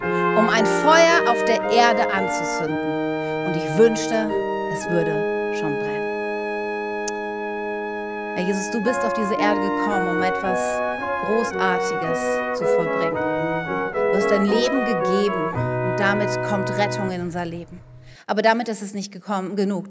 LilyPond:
<<
  \new Staff \with { instrumentName = "trumpet" } { \time 4/4 \tempo 4 = 112 c''4 ais'4 dis''4 f''4~ | f''4 g''2. | ais''4 gis''2.~ | gis''1~ |
gis''4. ais''4 fis''4 gis''8~ | gis''4. fis''4 dis''4 e''8~ | e''8 fis''4. e''4 dis''4 | cis''4 b'2. | }
  \new Staff \with { instrumentName = "horn" } { \time 4/4 gis'4 g'8 gis'8 ais'4 c''4 | ais'1~ | ais'4 c''2.~ | c''1~ |
c''8 cis''4 ais'2 dis''8~ | dis''8 cis''8 b'8 ais'4 b'4.~ | b'4. ais'8 gis'4 fis'8 b'8~ | b'8 ais'8 fis'2. | }
  \new Staff \with { instrumentName = "trombone" } { \time 4/4 f'4 d'4 dis'2 | d'4 dis'2.~ | dis'1~ | dis'1~ |
dis'8 f'2 fis'4.~ | fis'8 f'4 fis'2 b8 | cis'8 dis'4 cis'8 b8 cis'8 dis'16 e'16 fis'8~ | fis'8 e'8 dis'2. | }
  \new Staff \with { instrumentName = "tuba" } { \time 4/4 f2 g4 gis4 | ais4 dis2 dis'4 | g4 gis2.~ | gis1~ |
gis8 cis'4 d'4 dis'8 cis'8 b8~ | b8 cis'4 fis4 b4 gis8~ | gis8 dis8 e8 fis8 gis8 ais8 b4 | fis4 b,2. | }
>>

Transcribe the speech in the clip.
um ein Feuer auf der Erde anzuzünden. Und ich wünschte, es würde schon brennen. Herr Jesus, du bist auf diese Erde gekommen, um etwas Großartiges zu vollbringen. Du hast dein Leben gegeben und damit kommt Rettung in unser Leben. Aber damit ist es nicht gekommen, genug.